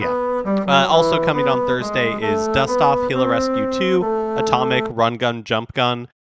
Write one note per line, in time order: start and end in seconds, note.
0.00 0.43 B3
0.44 0.65 G3
0.65 0.88 F#3
0.89 1.32 E3
1.32 1.77 B3
1.79 2.21 G#3
2.21 2.65 A3
2.66 3.10 B3
3.13 4.00 C4
4.00 4.89 A3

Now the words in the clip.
yeah. Uh, also coming on Thursday is Dustoff Heli Rescue 2, Atomik Run Gun Jump Gun.